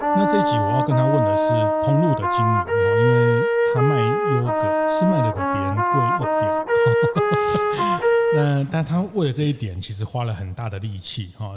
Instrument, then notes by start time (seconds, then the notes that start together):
trombone
0.00 D4
0.89 D#4
2.21 F4
2.68 A#4
3.76 G#4
4.47 D#4
5.37 C#4
5.76 F4
6.22 D#4
6.67 A#4
7.15 G#4
7.77 F4
8.01 A#4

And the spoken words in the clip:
那这一集我要跟他问的是通路的经营哈，因为他卖优格是卖的比别人贵一点，那但他为了这一点，其实花了很大的力气哈。